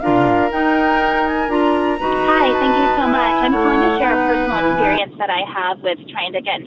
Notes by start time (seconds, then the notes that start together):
0.00 D4 F4 A#4 F5
0.50 D#4 G5
1.27 G#5
1.48 D4 F4 A#5
1.99 D#4 F#4 B4
2.52 A5
2.99 E4 G#5
3.50 A3 C#5 F#5
3.99 B3 D#4 B4
4.50 E3 E4 G#5
4.77 D#4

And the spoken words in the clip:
Good morning. Hi, thank you so much. I'm calling to share a personal experience that I have with trying to get in